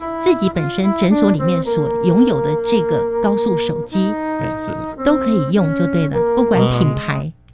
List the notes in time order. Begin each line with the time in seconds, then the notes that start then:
0.00 E4
0.54 F4
0.82 E4
1.09 D4
1.38 C4
1.65 A#3
3.91 D#4
4.96 C4
5.56 C#4
6.12 A#3
6.68 G#3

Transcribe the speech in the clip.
自己本身诊所里面所拥有的这个高速手机，哎，是的，都可以用就对了，不管品牌。